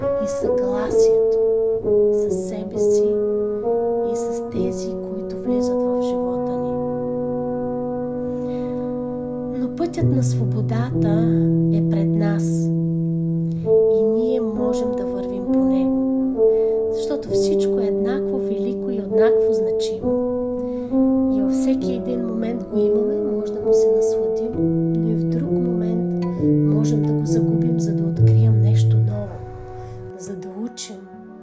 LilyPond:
\new Staff \with { instrumentName = "tuba" } { \time 4/4 \tempo 4 = 66 cis'8 b8 a4 gis8 fis8 gis4 | ais4 fis4 b2~ | b2. b,4 | e2. a4 |
b4 c'4 a4 g4~ | g4 a4 b4 c'4 | fis4 gis4 a4 e4 | f4 d4 e4 a,4 | }